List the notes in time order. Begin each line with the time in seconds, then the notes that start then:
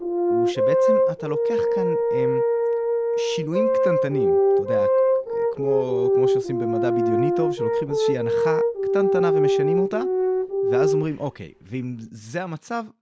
0.00 F4
0.55 C5
1.18 A#4
3.51 C5
4.09 G4
4.65 C5
5.26 A#4
5.56 G#4
5.86 G4
6.43 F4
7.57 A#4
7.89 A4
8.17 A#4
8.74 G4
9.90 F#4
10.49 G4